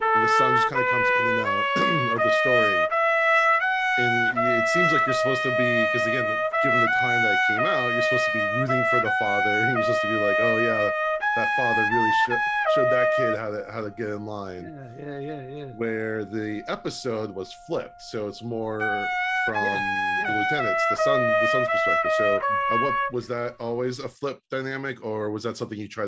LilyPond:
\new Staff \with { instrumentName = "trumpet" } { \time 4/4 \tempo 4 = 83 a'4 b'4 cis''4 dis''4 | e''4 fis''4 e''4 dis''4~ | dis''4 e''8 fis''4 dis''4. | e''8 fis''4 dis''2 gis''8~ |
gis''8 a''8 gis''8 dis''4 f''4.~ | f''1~ | f''2 fis''4 gis''4 | fis''8 e''8 dis''4 e''8 dis''8 cis''4 | }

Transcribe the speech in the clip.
And the son just kind of comes in and out of the story. And it seems like you're supposed to be because again, given the time that it came out, you're supposed to be rooting for the father, and you're supposed to be like, "Oh yeah, that father really sh- showed that kid how to how to get in line." Yeah, yeah, yeah, yeah. Where the episode was flipped, so it's more from yeah, yeah. the lieutenants, the son, the son's perspective. So, uh, what was that always a flip dynamic, or was that something you tried